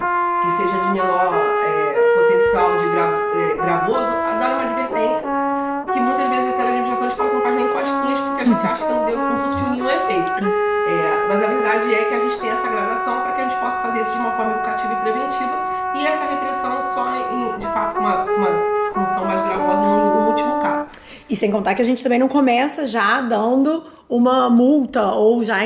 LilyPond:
\new Staff \with { instrumentName = "trombone" } { \time 4/4 \tempo 4 = 92 f'4. fis'8 gis'4 ais'4 | gis'4. fis'8 e'4. dis'8 | cis'4 fis'2 gis'4 | cis'4 e'8 dis'8 cis'4 fis'4 |
gis'2. fis'4~ | fis'1~ | fis'2. e'8 fis'8 | gis'4 fis'8 e'8 d'2 | }